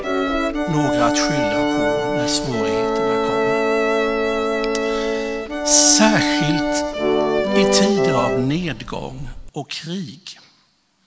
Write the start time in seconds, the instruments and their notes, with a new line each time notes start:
0.00 bassoon C#4, horn F#4, saxophone A4, violin E5
0.29 horn E4
0.52 horn D4, bassoon D4, violin F#5
1.52 bassoon D3
2.50 bassoon A3, horn C#4, violin E5
5.47 bassoon D4, horn D4, violin F#5
6.93 bassoon D3, horn A3, saxophone F#4, violin D5
7.43 bassoon G3, horn B3
7.50 saxophone G4
7.94 bassoon C3, horn G3, violin E5